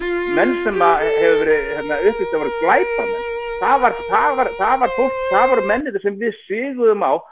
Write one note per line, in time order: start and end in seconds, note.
0.00 0.72 F4
0.73 0.97 G4
0.99 1.47 A4
1.48 4.83 A#4
4.83 5.80 C5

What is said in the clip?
Menn sem hefur verið hérna, upplýst að vera glæpamenn. Það var, það var, það var fólk, það voru mennir sem við siguðum á